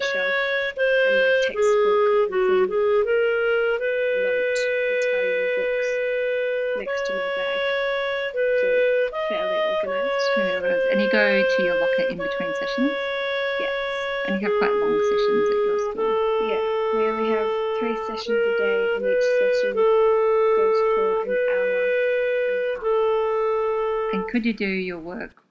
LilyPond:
\new Staff \with { instrumentName = "clarinet" } { \time 4/4 \tempo 4 = 79 cis''4 c''4 gis'4 fis'8 gis'8 | ais'4 b'2.~ | b'4 cis''2 b'4 | dis''4 cis''4 c''2 |
cis''2. gis'4~ | gis'4 a'2. | ais'4 b'4 a'2 | b'2 a'2 | }